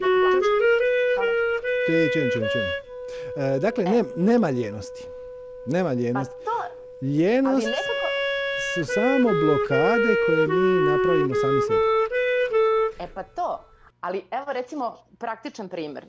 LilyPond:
\new Staff \with { instrumentName = "clarinet" } { \time 4/4 \tempo 4 = 149 fis'4 gis'8 ais'8 b'4 ais'4 | b'2 cis''4 b'4~ | b'1~ | b'1~ |
b'2. cis''4~ | cis''2 b'4 gis'4 | ais'2 fis'2 | gis'4 a'4 b'4 a'4 | }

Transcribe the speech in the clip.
nekom blagu. Halo? Te, čujem, čujem, čujem. E, dakle, ne, nema ljenosti. Nema ljenosti. Pa to, ljenost nekako... su samo blokade koje mi napravimo sami sebi. E pa to, ali evo recimo praktičan primer.